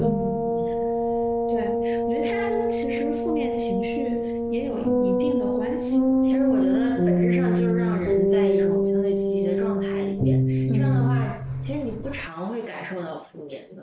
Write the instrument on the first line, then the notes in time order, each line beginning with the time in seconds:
tuba
0.00 A#3
4.83 B3
5.90 C4
6.96 F3
8.05 G3
10.20 C3